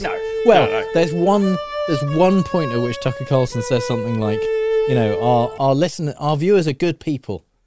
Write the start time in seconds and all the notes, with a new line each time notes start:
0.02 A4
1.40 D5
2.08 C#5
3.51 B4
4.20 A4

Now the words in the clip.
No. Well, No, no. there's one there's one point at which Tucker Carlson says something like, you know, our our listen our viewers are good people